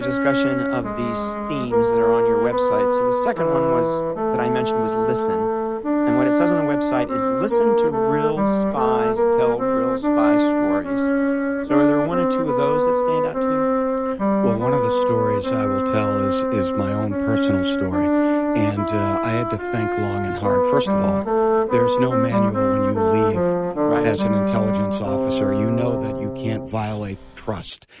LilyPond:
\new Staff \with { instrumentName = "bassoon" } { \time 4/4 \tempo 4 = 72 cis'4 gis4 ais4 b4 | e4 a2 d'4~ | d'8 c'8 ais8 a8 g8 a8 ais8 c'8 | d'4 cis'4 d'8 c'8 b4 |
c'4 g8 b4 c'4.~ | c'8 cis'4 d'4 e'4 f'8~ | f'8 b8 g8 a8 b8 c'16 g16 c'8 a8 | f8 d8 g4 c2 | }